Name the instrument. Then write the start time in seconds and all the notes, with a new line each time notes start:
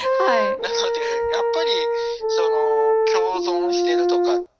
horn
0.02 C5
0.59 A#4
2.20 A4
3.33 F4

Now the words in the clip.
はい。なので、やっぱり、その、共存してるとか、